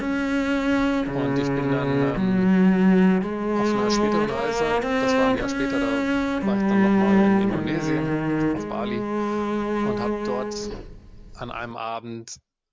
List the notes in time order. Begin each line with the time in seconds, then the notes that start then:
0.00 C#4
1.07 C#3
2.16 F#3
3.21 G#3
4.29 A#3
4.82 C4
5.40 C#4
6.41 G3
7.54 D#3
8.56 G#3